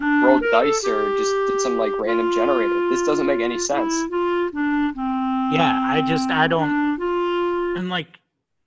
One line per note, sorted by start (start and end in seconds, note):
0.00 0.41 D4
0.41 0.60 A#4
0.60 0.81 A4
0.82 2.04 G4
2.04 3.68 F4
3.71 4.09 E4
4.09 4.50 F4
4.52 4.93 D4
4.94 6.57 C4
6.57 6.97 D4
6.97 7.79 F4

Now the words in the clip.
rolled dice or just did some like random generator. This doesn't make any sense. Yeah, I just I don't and like